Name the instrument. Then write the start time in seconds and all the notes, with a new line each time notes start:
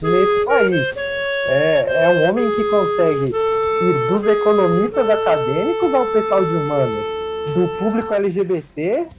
clarinet
0.02 G#4
0.47 A#4
0.71 C5
0.95 C#5
1.86 C5
2.34 G#4
3.30 A4
4.20 G#4
4.91 A4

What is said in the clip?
nesse país. É, é um homem que consegue ir dos economistas acadêmicos ao pessoal de humanas, do público LGBT